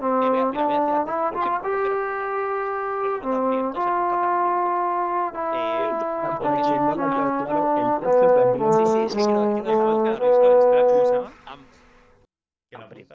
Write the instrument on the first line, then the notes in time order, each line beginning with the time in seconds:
trombone
0.00 C4
0.53 D4
1.06 E4
1.33 F4
1.63 G4
3.22 C4
3.75 F4
5.34 E4
6.43 D4
6.96 C#4
7.47 D4
8.04 B3
8.57 A3
9.12 G#3
9.63 A3
10.17 B3